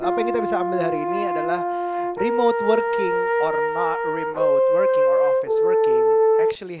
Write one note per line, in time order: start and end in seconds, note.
0.00 2.16 F4
2.16 4.34 A#4
4.35 5.44 C5
5.46 6.55 A4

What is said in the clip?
apa yang kita bisa ambil hari ini adalah remote working or not remote working or office working actually